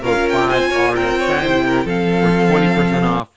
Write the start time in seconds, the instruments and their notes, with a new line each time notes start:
0.00 cello C#4, viola F4, violin A#4 F5
0.28 violin G5
0.49 cello C4, violin C5 G#5
0.69 cello A#3, violin C#5
0.95 cello C4, violin A#4 G5
1.18 violin C#5
1.41 cello C3, viola E4, violin C5
1.65 violin A#4
1.85 cello F3, viola C4, violin A4 F5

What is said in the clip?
code 5RSN for 20% off